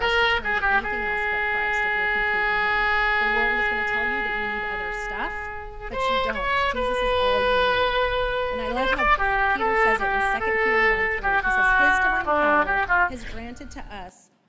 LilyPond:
\new Staff \with { instrumentName = "oboe" } { \time 4/4 \tempo 4 = 147 ais'4 gis'8 g'8 gis'2~ | gis'1~ | gis'1~ | gis'2~ gis'8 c''4 cis''8~ |
cis''8 b'2.~ b'8~ | b'4. c''8 d''8 g'4 a'8~ | a'8 g'4 a'2 g'8 | fis'2 d'4 g'8 f'8 | }